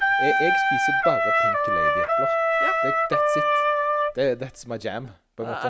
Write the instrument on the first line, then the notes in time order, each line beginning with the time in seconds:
trumpet
0.00 G5
1.03 E5
1.53 D5
2.07 E5
3.10 D5